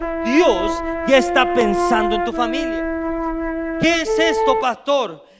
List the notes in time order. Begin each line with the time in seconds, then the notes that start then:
0.00 E4
1.13 F4
2.30 E4
4.04 A4